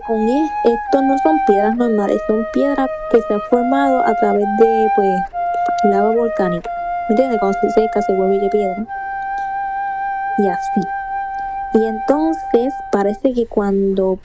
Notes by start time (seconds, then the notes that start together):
0.00 G#5
0.87 G5
1.76 D#5
3.49 F5
4.40 G5
5.32 F5
6.14 D#5
6.63 F5
8.82 G5